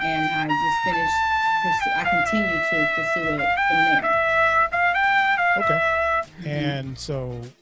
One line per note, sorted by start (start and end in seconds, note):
0.00 0.45 G5
0.48 0.92 A#5
0.92 1.81 A5
1.81 2.03 G5
2.04 2.26 F5
2.26 3.37 E5
3.38 3.56 F5
3.56 4.01 G5
4.02 4.70 E5
4.72 4.94 F5
4.94 5.37 G5
5.37 5.59 F5
5.59 6.27 E5